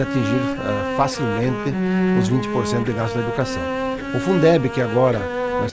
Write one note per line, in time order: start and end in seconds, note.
0.02 0.56 C#4
0.56 1.13 C4
1.13 1.42 A#3
1.45 1.71 G#3
1.71 2.29 F#3
2.29 2.86 G#3
2.87 3.41 A#3
3.41 3.98 C4
4.01 4.55 C#4
4.55 5.12 A#3
5.15 5.69 B3